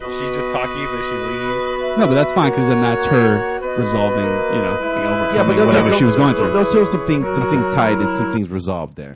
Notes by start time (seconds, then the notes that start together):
0.00 B2 F#4 B4 D#5
1.21 B3
1.79 E5
2.40 A#3 C#5 F#5
3.60 B3 B4 D#5
4.21 A#3
4.79 G#3 E4 E5
5.38 F#3 F#4 D#5
6.00 E3 G#4 C#5
7.19 F#3 F#4 A#4
7.81 E4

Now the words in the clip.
She's just talking. Then she leaves. No, but that's fine because then that's her resolving, you know, and Yeah, overcoming but there's whatever still, she was going still, through. There's still some things, some things tied and some things resolved there.